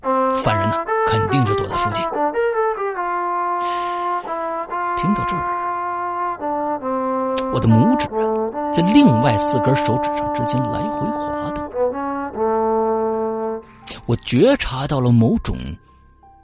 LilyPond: \new Staff \with { instrumentName = "trombone" } { \time 4/4 \tempo 4 = 141 c'4 e'4 a'4 fis'8 g'8 | f'8 e'8 d'8 ais'8 a'8 g'8 f'4~ | f'2 e'4 f'4~ | f'2. d'4 |
c'2 d'4 a4 | d'1~ | d'2.~ d'8 b8 | cis'4 a2. | }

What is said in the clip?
犯人呢肯定就躲在附近。听到这儿，我的拇指啊，在另外四根手指上之间来回滑动，我觉察到了某种